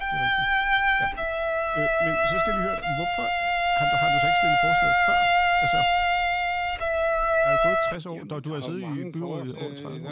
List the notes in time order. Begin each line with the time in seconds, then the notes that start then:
0.00 G5
1.17 E5
2.81 F5
6.80 E5